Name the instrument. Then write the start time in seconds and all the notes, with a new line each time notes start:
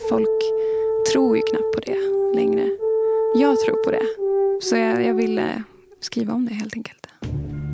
horn
0.00 A4
1.86 G4
2.79 A4
4.17 G4
4.62 F#4